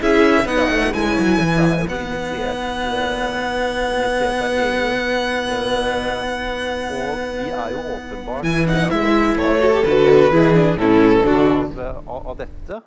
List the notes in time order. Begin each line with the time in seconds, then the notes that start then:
0.00 C#4 E4 G#4 E5
0.45 B3 D#4 B4 F#5
0.70 A3
0.93 G#3 E4 G#5
1.18 F#3
1.38 E3
1.88 B3 D#4 F#5
8.42 E3 E4 G#5
8.66 D#4 F#5
8.88 G#3 E4 E5
9.36 A3 C#5
9.59 F#4 A4
9.72 G4
9.83 D3 F#4 B4
10.31 E3 E4 G#4
10.54 D4
10.75 A2 C#4 E4 A4
11.23 D3 D4 F#4